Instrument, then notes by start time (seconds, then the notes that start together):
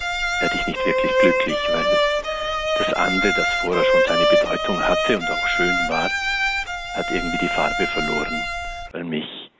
violin
0.00 F5
0.74 C5
1.48 D5
2.24 D#5
2.94 F5
3.72 C5
4.06 D5
4.45 D#5
5.20 F5
5.90 G5
6.66 F5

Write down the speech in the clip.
werde ich nicht wirklich glücklich, weil das andere, das vorher schon seine Bedeutung hatte und auch schön war, hat irgendwie die Farbe verloren, weil mich